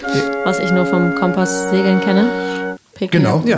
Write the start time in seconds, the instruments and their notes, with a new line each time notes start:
0.00 bassoon C#4, saxophone C#4, horn G#4, trumpet F5
0.70 bassoon C#3
1.39 bassoon F#3, horn A#4, trumpet F#5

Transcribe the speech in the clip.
Ja. Was ich nur vom Kompass segeln kenne. Picken genau, ja.